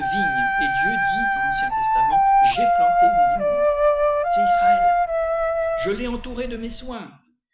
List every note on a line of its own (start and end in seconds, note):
0.00 1.69 G5
1.69 2.10 A5
2.10 2.53 G5
2.54 3.39 F5
3.39 4.23 D5
4.23 5.06 F5
5.06 5.91 E5